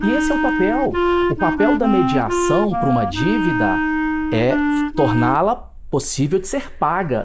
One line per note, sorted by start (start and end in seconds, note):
0.00 0.90 D#4
0.91 1.35 F4
1.36 1.56 D#4
1.56 1.78 D4
1.79 2.23 C4
2.26 2.68 F4
2.68 3.12 A#3
3.12 4.46 D#4
4.46 4.90 D4
4.94 5.35 D#4